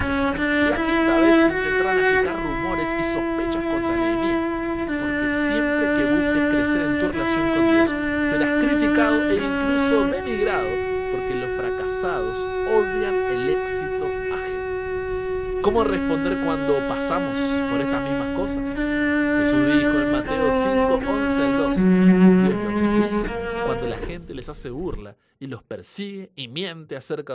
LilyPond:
\new Staff \with { instrumentName = "cello" } { \time 4/4 \tempo 4 = 80 cis'8 d'8 e'4 fis'4 e'4~ | e'2~ e'8 d'4.~ | d'4. e'4 d'4.~ | d'8 cis'4 fis'2~ fis'8~ |
fis'1~ | fis'4 cis'2.~ | cis'4 d'2 c'4 | cis'4 fis4 gis4 ais4 | }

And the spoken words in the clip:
fin. La quinta vez intentaron agitar rumores y sospechas contra Nehemías porque siempre que busques crecer en tu relación con Dios, serás criticado e incluso denigrado porque los fracasados odian el éxito ajeno. ¿Cómo responder cuando pasamos por estas mismas cosas? Jesús dijo en Mateo 5, 11 al 12, Dios los bendice cuando la gente les hace burla y los persigue y miente acerca